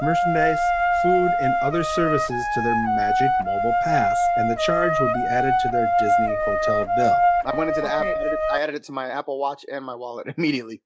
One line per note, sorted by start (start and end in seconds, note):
0.00 1.70 F5
1.70 2.27 D#5
2.29 2.85 G#5
2.85 3.42 F#5
3.44 4.56 F5
4.56 5.13 D#5
5.13 5.70 F#5
5.71 6.27 F5
6.27 6.84 D#5
6.86 7.43 F5
7.45 8.58 D#5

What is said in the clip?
merchandise, food, and other services to their Magic Mobile Pass, and the charge would be added to their Disney hotel bill. I went into the Okay. app, added it, I added it to my Apple Watch and my wallet immediately.